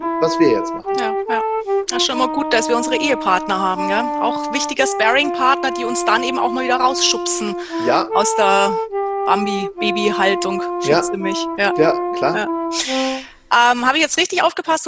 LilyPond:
\new Staff \with { instrumentName = "saxophone" } { \time 4/4 \tempo 4 = 145 e'2 g'4 a'4 | g'8 f'8 dis'2.~ | dis'4 d'2~ d'8 g'8~ | g'8 f'2.~ f'8~ |
f'2~ f'8 e'4 a'8~ | a'4. g'2 f'8~ | f'2. e'4 | f'2 e'4 c'4 | }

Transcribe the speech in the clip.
was wir jetzt machen. Ja, ja. Das ist schon mal gut, dass wir unsere Ehepartner haben, gell? Auch wichtiger Sparring-Partner, die uns dann eben auch mal wieder rausschubsen ja. aus der Bambi-Baby-Haltung. Schütze ja. mich. Ja, ja klar. Ja. Ähm, Habe ich jetzt richtig aufgepasst?